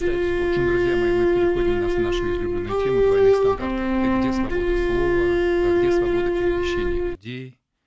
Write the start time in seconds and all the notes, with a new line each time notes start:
0.00 F4
2.68 G4
3.58 C4
4.49 F4